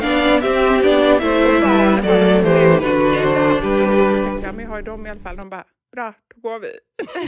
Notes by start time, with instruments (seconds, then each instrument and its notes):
0.00 cello B3, viola D4, violin D5 F5
0.40 cello C4, viola C4, violin G4 E5
0.82 cello B3, viola D4, violin D5
1.19 cello A3, viola E4, violin C5 E5
1.61 cello G3, violin B4
2.02 cello F#3, viola A3, violin A4 D5
2.43 cello E3, violin G4 C5
2.80 cello D3, viola D4, violin F#4 B4
3.21 violin C5
3.60 cello G3, violin G4 B4